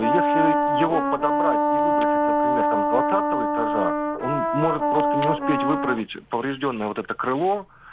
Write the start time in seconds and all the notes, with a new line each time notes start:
0.00 D4
0.92 C#4
1.19 D4
4.19 E4
4.78 D4
5.38 C#4